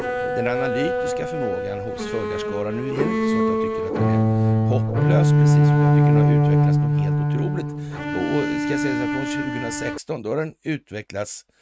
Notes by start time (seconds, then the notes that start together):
0.00 B3
1.99 G#3
3.00 A3
3.97 A2
4.96 D3
7.97 D4